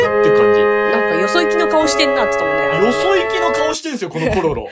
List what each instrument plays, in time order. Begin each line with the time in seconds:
0.00 tuba G#3, trombone G#4, horn C5, trumpet D#5
1.78 tuba C#4, horn C#5, trumpet E5
3.16 trombone A4